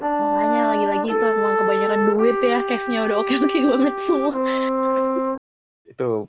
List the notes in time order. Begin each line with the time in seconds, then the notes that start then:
0.00 D4
1.08 A4
2.18 G4
4.31 C4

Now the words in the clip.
Makanya lagi-lagi itu Iya. emang kebanyakan duit ya, cast-nya udah oke-oke banget semua. itu